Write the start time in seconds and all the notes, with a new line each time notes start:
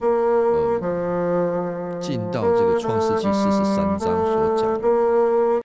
0.00 A#3
0.80 F3
2.40 A#3
2.82 A3
3.21 G3
3.99 A3
4.81 A#3